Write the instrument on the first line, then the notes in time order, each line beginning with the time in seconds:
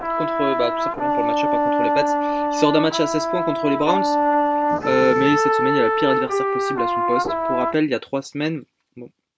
trombone
0.00 E4
0.98 D4
2.89 E4
3.84 D4
4.81 A4
6.29 G4
6.77 F4
7.27 E4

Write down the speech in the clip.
contre, bah, tout simplement pour le match-up hein, contre les Pats. Il sort d'un match à 16 points contre les Browns. Euh, mais cette semaine, il a le pire adversaire possible à son poste. Pour rappel, il y a 3 semaines,